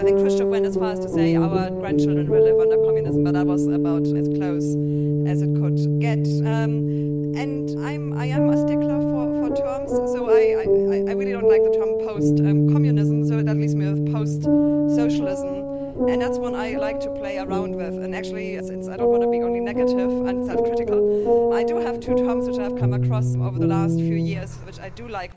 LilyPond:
\new Staff \with { instrumentName = "tuba" } { \time 4/4 \tempo 4 = 79 g4 fis8 e8 fis8 d8 a4 | d1~ | d2. d'4~ | d'8 cis'8 b8 a8 g4 a4 |
d2. d'4 | cis'4 b4 cis'4 fis4~ | fis4 ais4 b4 ais8 gis8 | ais4 b4 b,4 e4 | }